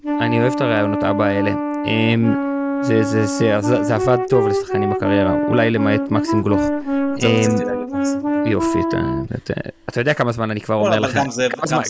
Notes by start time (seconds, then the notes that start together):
0.00 D4
2.18 C#4
3.60 D4
3.94 F#4
4.27 G4
4.65 F#4
4.99 D4
5.72 C#4
6.08 D4
6.24 E4
6.46 D4
6.82 C#4
7.19 B3
7.88 C#4
8.20 D4
8.55 E4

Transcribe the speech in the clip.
אני אוהב את הרעיונות אבא האלה. זה, זה, זה, זה, זה עבד טוב לשחקנים בקריירה, אולי למעט מקסים גלוך. זה רציתי להגיד מקסים גלוך. יופי, אתה, אתה, אתה יודע כמה זמן אני כבר אומר לכם, כמה